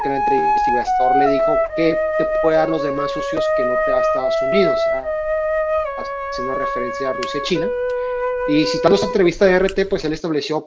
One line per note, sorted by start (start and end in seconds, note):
0.00 0.83 G#5
0.84 1.25 F#5
1.25 1.67 E5
1.69 2.52 D#5
2.53 3.34 C#5
3.34 4.17 D#5
4.17 5.01 E5
5.02 5.84 D#5
5.84 7.51 C#5
7.53 9.20 B4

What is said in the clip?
que la entrevista le dijo que te puede dar los demás socios que no te da Estados Unidos, haciendo referencia a Rusia y China. Y citando esta entrevista de RT, pues él estableció,